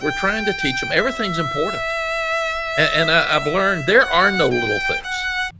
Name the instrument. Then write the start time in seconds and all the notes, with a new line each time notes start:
violin
0.00 G5
0.95 E5
4.01 F#5
4.50 G5
5.04 F#5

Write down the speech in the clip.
we're trying to teach them everything's important. And, and I, I've learned there are no little things.